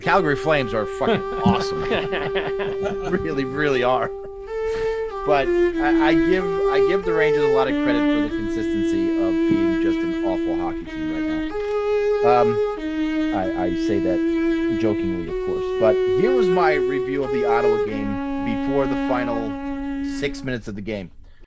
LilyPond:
\new Staff \with { instrumentName = "viola" } { \time 4/4 \tempo 4 = 94 g'1~ | g'2. a'4 | g'8 f'8 e'4 g'4 a'4 | d'4 e'2.~ |
e'4 dis'4 gis'2 | dis'4 e'2. | fis'2. gis'4 | cis'1 | }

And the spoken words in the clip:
Calgary Flames are fucking awesome. really, really are. But I, I give I give the Rangers a lot of credit for the consistency of being just an awful hockey team right now. Um, I, I say that jokingly, of course. But here was my review of the Ottawa game before the final six minutes of the game.